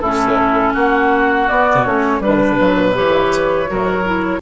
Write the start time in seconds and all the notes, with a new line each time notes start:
0.00 A2 C#4 E4 A4
0.73 A#3 F#4 F#5
1.48 B3 D5
1.84 A3 C#4 C#5
2.19 G3 D4 B4
2.60 F#3
2.93 E3 G4 C#5
3.66 F#3 F#4 A#4
4.05 E4